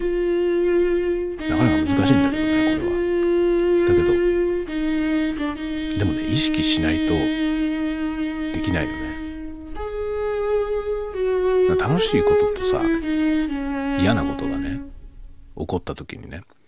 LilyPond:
\new Staff \with { instrumentName = "viola" } { \time 4/4 \tempo 4 = 129 f'2. dis'4 | cis'4 dis'4 f'2~ | f'2 dis'4. d'8 | dis'1~ |
dis'1~ | dis'4 gis'2. | fis'4. gis'16 a'16 gis'4 fis'8 e'8 | dis'4 cis'2. | }